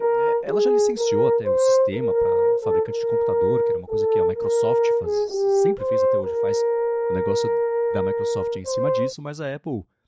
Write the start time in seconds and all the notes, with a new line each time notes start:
0.00 A#4
0.48 G#4
0.96 A#4
1.43 C5
1.92 A#4
2.62 A4
2.85 A#4
3.87 A4
4.35 A#4
5.03 G#4
5.29 G4
5.78 C5
6.23 A#4
8.64 C5